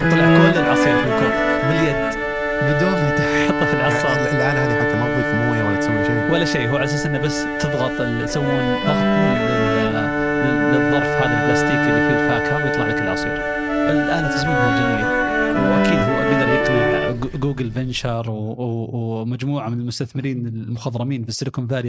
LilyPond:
<<
  \new Staff \with { instrumentName = "clarinet" } { \time 4/4 \tempo 4 = 112 b'8 cis''8 d''4 e''2 | fis''1~ | fis''1~ | fis''1~ |
fis''8 e''2 fis''4.~ | fis''1~ | fis''4. e''8 fis''2~ | fis''4 e''4.~ e''16 d''4~ d''16 | }
  \new Staff \with { instrumentName = "oboe" } { \time 4/4 gis'4 fis'8 gis'8 a'2~ | a'1~ | a'1~ | a'2.~ a'8 b'8~ |
b'4. a'2~ a'8~ | a'1~ | a'2. cis''4 | fis'4 b'4 a'2 | }
  \new Staff \with { instrumentName = "cello" } { \time 4/4 e'4 d'4 cis'8 d'8 e'8 cis'8 | d'1~ | d'1~ | d'1~ |
d'4. cis'4 d'4.~ | d'1~ | d'2. cis'4 | d'2 cis'4 fis'4 | }
  \new Staff \with { instrumentName = "cello" } { \time 4/4 e4 b4 a8 b8 cis'8 a8 | d'2 d2~ | d1~ | d4. d'2 b8~ |
b8 g4 a4 d4.~ | d1~ | d4 d'4. cis'8 b8 ais8 | b8 a8 g4 a4 d4 | }
>>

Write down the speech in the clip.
وطلع كل العصير في الكوب باليد بدون ما يحطه في العصار يعني الآلة هذه حتى ما تضيف موية ولا تسوي شيء. ولا شيء. هو على أساس إنه بس تضغط يسوون ضغط لل- لل- لل- للظرف هذا البلاستيكي اللي فيه الفاكهة ويطلع لك العصير. الآلة تصميمها جميل. وأكيد هو قدر يقنع جو- Google Ventures ومجموعة من المستثمرين المخضرمين في ال Silicon Valley